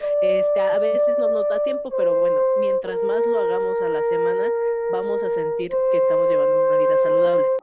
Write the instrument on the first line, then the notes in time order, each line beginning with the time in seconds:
horn
0.00 D5
1.90 C5
2.84 A#4
5.69 C5